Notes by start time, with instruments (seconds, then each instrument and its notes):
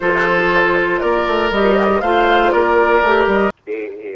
0.00 bassoon F3, clarinet F4, oboe A4, flute C5
1.00 bassoon A#3, oboe A#4, flute D5
1.27 bassoon A3
1.50 bassoon G3, clarinet G4, flute D#5
2.01 bassoon A3, clarinet F4, oboe C5, flute F5
2.50 bassoon A#3, oboe A#4, flute D5
3.01 bassoon A3, clarinet G4
3.26 bassoon G3, flute D#5